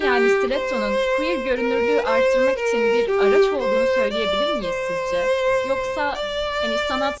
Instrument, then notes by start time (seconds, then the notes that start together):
violin
0.00 G4
0.52 C5
1.55 A#4
2.05 C5
2.55 A#4
3.07 G4
3.60 C5
4.10 D5
4.61 C5
6.14 D5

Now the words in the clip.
yani Stiletto'nun queer görünürlüğü artırmak için bir araç olduğunu söyleyebilir miyiz sizce? Yoksa hani sanat